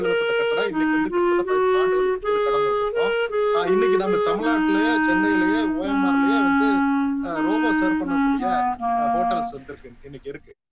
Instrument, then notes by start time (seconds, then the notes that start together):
clarinet
0.00 A#4
0.70 D#4
1.09 F4
1.44 F#4
2.22 G#4
2.92 A#4
3.29 G#4
3.64 F#4
4.02 G#4
4.39 D#4
5.83 C#4
7.31 D#4
8.04 C#4
8.38 B3
8.78 A#3